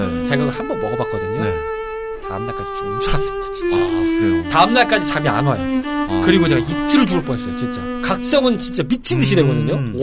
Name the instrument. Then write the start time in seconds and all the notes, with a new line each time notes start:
viola
0.00 B3
0.54 A4
2.22 G4
3.61 F4
3.88 E4
4.43 D4
5.54 C4
5.83 D4
6.09 E4
6.69 D4
7.08 C4
7.23 B3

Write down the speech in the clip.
네. 제가 한번 먹어봤거든요. 네. 다음 날까지 죽는 줄 알았습니다, 진짜. 아 그래요. 다음 날까지 잠이 안 와요. 아. 그리고 제가 이틀을 죽을 뻔했어요, 진짜. 각성은 진짜 미친 듯이 음. 되거든요.